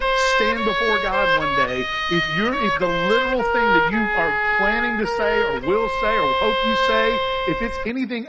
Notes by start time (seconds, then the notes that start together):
0.00 C5
0.55 C#5
1.12 C5
1.39 C#5
1.67 D#5
2.51 C#5
2.80 C5
3.38 A#4
3.91 G#4
5.03 A#4
5.62 C5